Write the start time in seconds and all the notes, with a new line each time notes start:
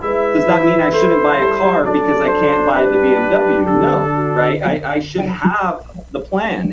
0.00 G#3 E4 B4 E5
0.45 E3
0.91 A3 C5
1.37 G3 A4
1.61 G4
1.83 F#3 D4 A4 D5
2.27 C5
2.74 G3 G4 B4
3.66 D3 A4
4.14 F#4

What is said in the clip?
Does that mean I shouldn't buy a car because I can't buy the BMW? No, right? I, I should have the plan.